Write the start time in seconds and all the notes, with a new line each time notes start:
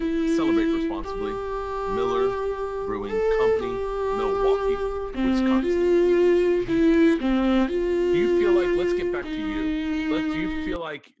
0.00 E4
1.03 G4
3.09 A4
3.59 G4
5.14 C4
5.62 F4
6.68 E4
7.20 C4
7.68 F4
9.24 D#4